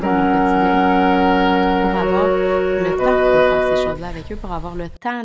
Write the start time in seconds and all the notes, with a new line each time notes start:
0.00 F#3 C#4 A#4 F#5
1.96 F#4 C#5
2.96 B2 B4 D#5